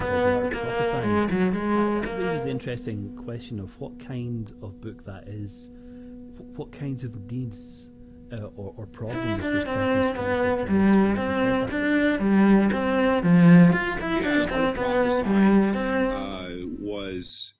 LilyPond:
\new Staff \with { instrumentName = "cello" } { \time 4/4 \tempo 4 = 118 b4 ais4 gis8 fis8 gis4 | ais4 b2.~ | b1~ | b1~ |
b2 e'8 d'8 c'4 | b4 g4 c'4 d'4 | g4 c'4 f4 f'8 e'8 | d'8 c'8 b4 g4 c'4 | }